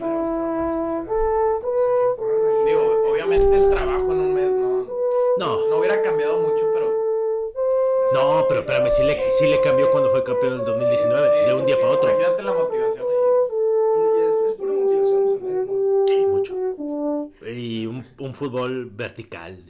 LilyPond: \new Staff \with { instrumentName = "horn" } { \time 4/4 \tempo 4 = 111 e'2 a'4 b'4 | a'2 g'4 fis'4~ | fis'4 b'4 a'2~ | a'2 c''2 |
d''4 c''2 b'8 cis''8 | d''4. c''4. b'8 a'8 | b'4 a'2 g'4~ | g'8 fis'8 g'4. fis'8 d'4 | }